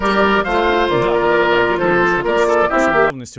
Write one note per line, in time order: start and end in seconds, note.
0.00 0.43 G3
0.00 0.46 G4
0.00 0.44 A#4
0.00 0.44 D5
0.44 0.88 A3
0.44 2.69 F4
0.44 1.11 C5
0.44 0.88 F5
0.88 1.78 A#3
0.88 1.77 D5
1.13 1.79 A#4
1.77 2.23 F3
1.77 2.24 A4
1.77 2.22 C5
2.23 2.67 A#3
2.23 2.46 A#4
2.23 2.70 D5
2.47 2.69 A4
2.69 2.92 C4
2.69 2.91 E4
2.69 3.10 G4
2.69 3.10 E5
2.92 3.10 A#3
2.92 3.10 G4